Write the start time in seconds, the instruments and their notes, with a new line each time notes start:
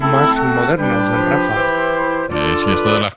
0.00 bassoon A3, clarinet C4, oboe E4, flute A4
0.35 oboe F#4
0.75 bassoon G3, clarinet D4, oboe G4, flute B4
1.15 bassoon F3
1.52 bassoon E3, clarinet E4, flute C5
2.28 bassoon D3, clarinet F4, oboe A4, flute D5
2.66 oboe B4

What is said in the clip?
más modernos en Rafa. Eh, sí, esto de las